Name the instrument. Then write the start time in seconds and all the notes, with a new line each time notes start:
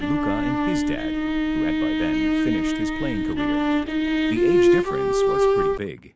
viola
0.00 D4
0.97 D#4
3.36 D4
3.87 D#4
4.36 F4
4.85 G4